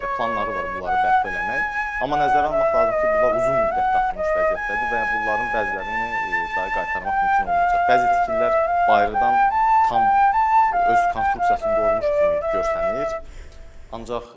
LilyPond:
\new Staff \with { instrumentName = "flute" } { \time 4/4 \tempo 4 = 145 cis''2 fis''4 gis''4~ | gis''4 fis''4 e''4 dis''4 | e''4 fis''4 dis''4 gis''4~ | gis''2 a''2~ |
a''4 g''4 f''2 | e''4 f''4 g''4 a''4 | g''4 a''4 f''4 g''8 f''8 | e''4 d''4 e''2 | }